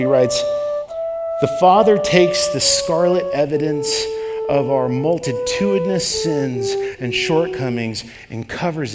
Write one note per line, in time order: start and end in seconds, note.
0.00 0.87 D5
0.88 1.73 E5
1.73 2.59 D5
2.59 3.46 C#5
3.51 5.20 A4
5.20 6.07 B4
6.10 6.51 A4
6.51 6.95 G4
6.98 7.85 F#4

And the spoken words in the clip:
he writes The Father takes the scarlet evidence of our multitudinous sins and shortcomings and covers